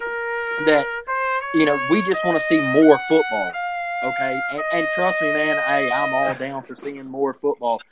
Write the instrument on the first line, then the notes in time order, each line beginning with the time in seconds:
trumpet
0.00 A#4
1.07 C5
1.41 C#5
2.12 D#5
2.81 F#5
3.53 F5
4.57 D#5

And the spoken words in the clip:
that you know we just want to see more football. Okay, and and trust me, man, hey, I'm all down for seeing more football.